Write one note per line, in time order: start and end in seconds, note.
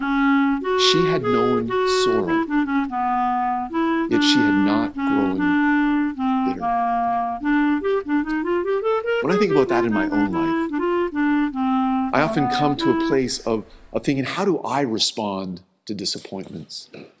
0.00 0.61 C#4
0.61 1.20 F#4
1.20 1.62 G#4
1.67 2.24 F#4
2.24 2.45 E4
2.47 2.65 D4
2.65 2.85 C#4
2.89 3.69 B3
3.69 4.08 E4
4.08 4.90 D4
4.94 5.35 C#4
5.35 6.14 D4
6.14 6.55 C4
6.59 7.40 A#3
7.40 7.81 D4
7.81 8.01 G4
8.05 8.23 D4
8.23 8.43 D#4
8.43 8.64 F4
8.64 8.82 G4
8.82 9.02 A4
9.03 9.24 A#4
9.26 9.46 G#4
9.47 9.66 G4
9.66 9.86 F4
9.88 10.08 D#4
10.08 10.28 D4
10.29 10.69 E4
10.69 10.78 D4
10.78 11.09 F4
11.11 11.51 D4
11.51 12.13 C4
12.14 12.24 B3
12.24 12.34 A3
12.34 12.75 B3
12.76 13.17 E4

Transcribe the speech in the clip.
She had known sorrow yet she had not grown bitter. When I think about that in my own life, I often come to a place of, of thinking, how do I respond to disappointments?